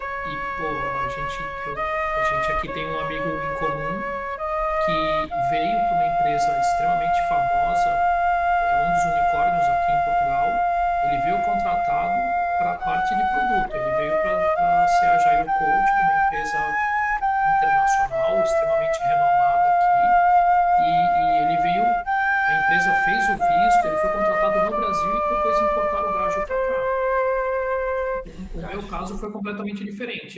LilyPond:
\new Staff \with { instrumentName = "flute" } { \time 4/4 \tempo 4 = 68 cis''2 dis''4 cis''4~ | cis''4 dis''4 f''2~ | f''1~ | f''2~ f''8 fis''4 dis''8~ |
dis''8 f''4 g''4 gis''4 g''8~ | g''8 e''4 f''2~ f''8~ | f''4 g''4. f''8 dis''4 | d''2 c''2 | }